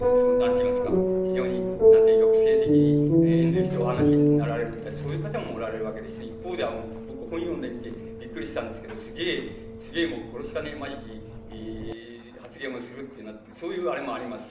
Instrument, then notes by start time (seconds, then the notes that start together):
tuba
0.00 B3
0.90 F#3
1.79 A3
2.66 D3
3.09 E3
3.53 F#3
3.98 D3
4.41 A3